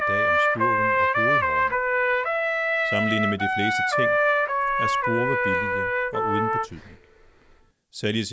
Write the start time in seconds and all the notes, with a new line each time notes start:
0.00 D5
0.59 C5
1.14 D5
1.41 C5
1.70 B4
2.24 E5
3.39 F#5
3.91 D5
4.47 C#5
5.02 B4
6.13 A4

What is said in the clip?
dag om spurven og hovedhårene. Sammenlignet med de fleste ting, er spurve billige og uden betydning. Sælges